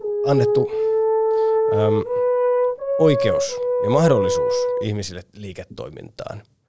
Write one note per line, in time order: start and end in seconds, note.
0.00 0.68 G#4
0.68 2.05 A4
2.05 2.75 B4
2.78 3.48 C#5
3.48 4.88 B4